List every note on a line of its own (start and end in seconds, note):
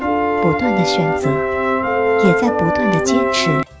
0.00 0.59 D4
0.00 0.60 F4
0.00 0.61 A4
0.00 1.22 F5
0.59 1.20 B3
0.59 1.21 D4
0.59 1.82 G4
1.22 1.82 C4
1.22 2.43 C4
1.22 1.83 E5
1.82 2.44 A3
1.82 2.72 A4
1.82 2.43 F5
2.43 3.04 B3
2.43 3.03 D4
2.43 3.06 D5
2.74 3.35 G4
3.04 3.63 C4
3.04 3.63 E5
3.35 3.63 F#4